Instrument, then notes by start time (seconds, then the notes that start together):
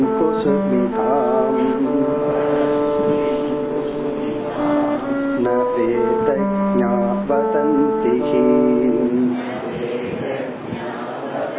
bassoon
0.00 A3
0.44 G3
0.89 A3
1.81 D3
4.56 D4
4.99 C#4
5.41 B3
5.92 A3
6.35 G3
7.27 A3
8.17 D3